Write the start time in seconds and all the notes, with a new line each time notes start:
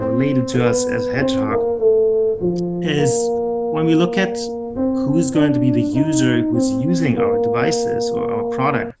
0.00 C4
0.59 B3
1.19 C4
1.50 A#3
1.78 A3
2.40 F3
2.97 A#3
4.76 C4
5.34 D4
5.95 D#4
6.53 C4
7.16 A#3